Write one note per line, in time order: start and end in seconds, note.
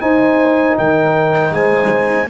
0.00 2.27 D#4
0.00 0.77 D#4
0.00 0.77 C5
0.00 0.76 G#5
0.77 1.50 D#3
0.77 1.52 A#4
0.77 1.53 G5
1.50 2.26 G#3
1.50 2.27 C5
1.50 2.27 G#5